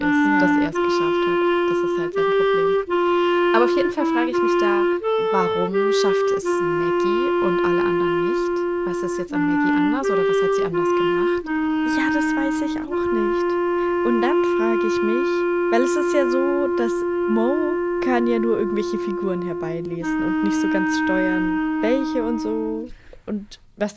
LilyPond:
\new Staff \with { instrumentName = "clarinet" } { \time 4/4 \tempo 4 = 84 d'4 f'2 g'4 | f'4. e'8 f'4 a'4 | g'4 f'2.~ | f'4 d'4 g'4 f'4 |
dis'2 f'2~ | f'1~ | f'1 | dis'1 | }